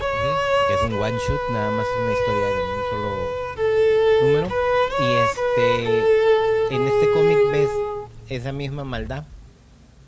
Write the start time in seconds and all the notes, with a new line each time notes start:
0.00 C#5
0.90 B4
3.55 A4
4.49 B4
4.90 C#5
5.36 B4
5.85 A4
6.71 G#4